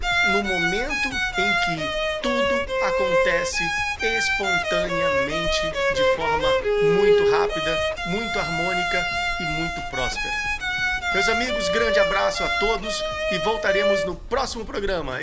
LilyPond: \new Staff \with { instrumentName = "violin" } { \time 4/4 \tempo 4 = 136 f''4 fis''4 gis''8 fis''8 f''4 | dis''4 cis''4 c''2 | gis''4 g''4 f''8 dis''8 cis''4 | dis''4 cis''8 c''8 ais'8 c''8 gis'4~ |
gis'4 dis''4 f''2~ | f''2~ f''8 fis''8 gis''4 | fis''4 f''4 d''2 | f''4 dis''2 d''4 | }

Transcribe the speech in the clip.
no momento em que tudo acontece espontaneamente, de forma muito rápida, muito harmônica e muito próspera. Meus amigos, grande abraço a todos e voltaremos no próximo programa.